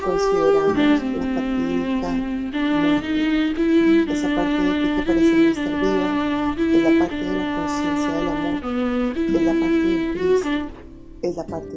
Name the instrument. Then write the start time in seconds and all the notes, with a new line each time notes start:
viola
0.00 G4
0.75 D4
0.98 C4
2.53 D4
3.02 D#4
3.57 E4
4.06 D4
5.05 E4
5.55 D4
6.57 E4
7.10 D4
8.62 B3
9.15 E4
10.16 F#4
10.43 D4